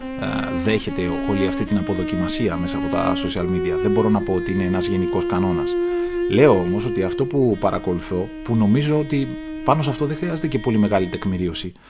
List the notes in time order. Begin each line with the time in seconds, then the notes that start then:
0.00 C4
0.87 C#4
1.66 D#4
2.50 C#4
3.35 F#4
4.17 F4
7.50 D#4